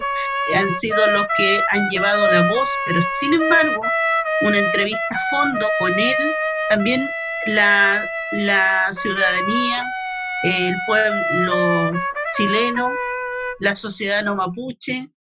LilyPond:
\new Staff \with { instrumentName = "trumpet" } { \time 4/4 \tempo 4 = 141 cis''2 dis''4 e''4 | fis''8 e''8 dis''4 cis''2 | dis''4 e''4 dis''4. e''8 | fis''4 dis''2. |
e''1~ | e''4 cis''8 d''8 cis''4 fis''4~ | fis''2 e''4 d''4 | cis''8 d''16 e''16 cis''4 b'2 | }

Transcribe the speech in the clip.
han, sido los que han llevado la voz, pero sin embargo, una entrevista a fondo con él, también la, la ciudadanía, el pueblo chileno, la sociedad no mapuche,